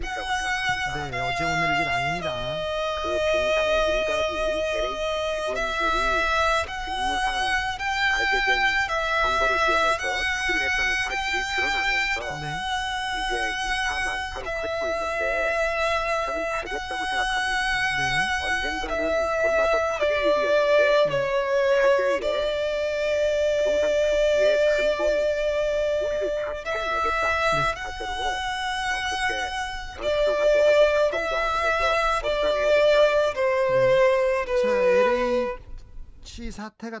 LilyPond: \new Staff \with { instrumentName = "violin" } { \time 4/4 \tempo 4 = 54 fis''4 f''4 dis''2~ | dis''4 e''4 fis''4 g''4 | e''4 fis''4 g''4 fis''4~ | fis''4 e''2 fis''4~ |
fis''4 e''4 d''4 cis''4 | d''1 | e''4 fis''2 d''4 | e''4 d''4 c''4 b'4 | }